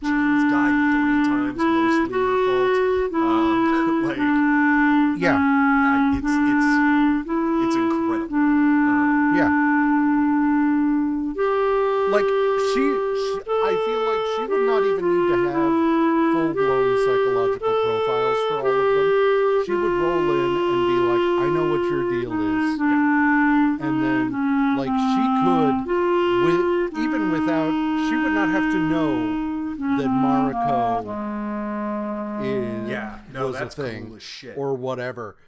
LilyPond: \new Staff \with { instrumentName = "clarinet" } { \time 4/4 \tempo 4 = 58 d'4. e'8 fis'4 e'4 | d'4 cis'4 d'4 e'4 | d'2. g'4~ | g'4 a'4 g'8 f'8 e'4 |
g'4 a'4 g'4 f'4~ | f'4. dis'8 d'4 dis'8 cis'8 | c'4 f'4 dis'2~ | dis'8. cis'16 c'8 ais8 gis2 | }